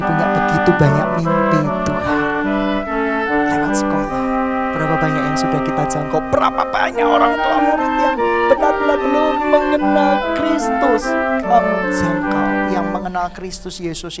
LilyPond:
<<
  \new Staff \with { instrumentName = "flute" } { \time 4/4 \tempo 4 = 147 g'2 a'8 b'8 c''4 | d''2 e''2 | fis''4 b'4 dis''2~ | dis''1~ |
dis''4 f''4 g''4 a''4 | ais''4 g''8 ais''8 a''2 | g''4 e''4 f''4 e''4 | d''4 c''4 b'2 | }
  \new Staff \with { instrumentName = "oboe" } { \time 4/4 d'2. e'4 | d'4 fis'4 b'4 a'4~ | a'4 g'2.~ | g'1~ |
g'4 ais'2 c''4 | d''4 ais'4 dis''4 d''8 c''8 | b'2 a'4 g'4 | a'2 g'2 | }
  \new Staff \with { instrumentName = "clarinet" } { \time 4/4 b2 a4 g4 | a4 d'2 cis'4 | d'2 c'2~ | c'1~ |
c'4 d'4 dis'2 | f'4 g'2 fis'4 | d'4 e'8 d'8 c'8 d'8 e'8 c'8 | a4 d'2. | }
  \new Staff \with { instrumentName = "bassoon" } { \time 4/4 g2 fis4 e4 | fis4 d4 g4 a4 | d4 g4 c'2~ | c'4 c2. |
c'4 ais4 dis'8 d'8 c'4 | ais4 dis'8 d'8 c'4 d'4 | g4 gis4 a8 b8 c'4 | fis2 g2 | }
>>